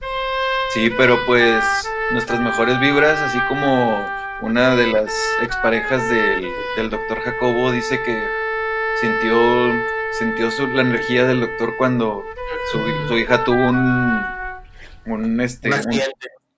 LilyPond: \new Staff \with { instrumentName = "oboe" } { \time 4/4 \tempo 4 = 131 c''2 b'4 g'4 | a'4 g'2.~ | g'2 b'4 a'4 | fis'8 gis'8 a'4 b'4 a'4~ |
a'1~ | a'1~ | a'2. b'4~ | b'4 a'8 g'8 fis'2 | }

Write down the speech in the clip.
Sí, pero pues nuestras mejores vibras, así como una de las exparejas del, del doctor Jacobo dice que sintió, sintió la energía del doctor cuando su, hija tuvo un, un, este, un